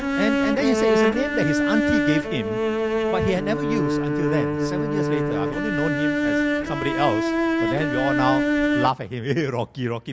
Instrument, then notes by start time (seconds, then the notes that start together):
cello
0.00 C#4
0.59 A3
1.13 D4
2.23 A3
3.34 D3
5.53 D4
6.65 E4
7.78 D4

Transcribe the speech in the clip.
And, and then he said it's a name that his auntie gave him, but he had never used until then. Seven years later, I've only known him as somebody else, but then we all now laugh at him, Rocky, Rocky.